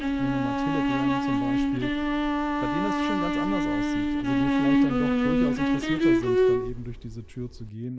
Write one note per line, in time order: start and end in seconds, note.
0.00 1.78 C#4
1.81 4.24 D4
4.24 4.89 C#4
4.89 5.56 B3
5.57 5.79 C#4
5.82 6.00 D#4
6.00 6.22 E4
6.23 6.67 F#4